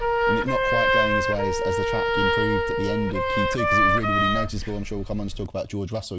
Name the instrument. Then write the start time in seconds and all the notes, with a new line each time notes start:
oboe
0.00 A#4
0.47 C5
1.37 A#4
3.13 C5
3.57 D5
4.02 D#5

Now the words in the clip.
and it not quite going his way as, as the track improved at the end of Q2 because it was really, really noticeable. I'm sure we'll come on to talk about George Russell.